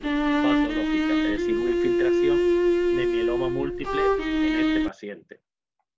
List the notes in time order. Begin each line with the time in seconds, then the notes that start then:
0.03 D4
0.69 D#4
1.37 F4
3.84 G4
4.18 D#4